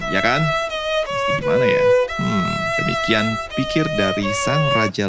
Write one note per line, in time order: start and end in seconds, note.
0.00 0.69 E5
0.69 1.05 D#5
1.06 1.41 C#5
1.41 2.08 B4
2.08 3.49 E5
3.50 4.21 D#5
4.22 4.89 C#5